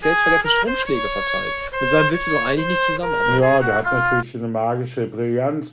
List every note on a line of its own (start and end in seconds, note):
0.02 0.44 G#4
0.44 0.65 A#4
0.66 0.85 C5
0.85 1.70 C#5
1.71 2.13 C5
2.13 2.55 C#5
2.56 2.99 C5
3.01 3.41 A#4
3.41 3.60 G#4
3.60 3.82 F#4
3.83 4.23 F4